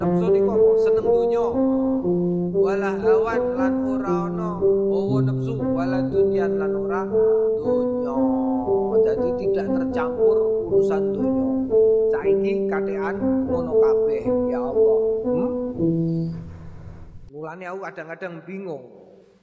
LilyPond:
\new Staff \with { instrumentName = "tuba" } { \time 4/4 \tempo 4 = 118 f8 g8 a4 ais4 c'4 | f4 g4 a8 b8 c'4 | f4 g4 c4 c'4 | g2 a4 b4 |
c'4 g8 a8 b8 g8 c'8 b8 | a4 g4 c'4 a4 | g2 c'8 b8 a4 | b4 a4 b4 e4 | }